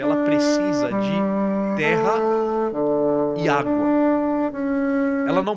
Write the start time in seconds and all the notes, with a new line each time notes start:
0.01 D4
0.90 G3
1.81 A3
2.71 D3
3.62 D4
4.52 C#4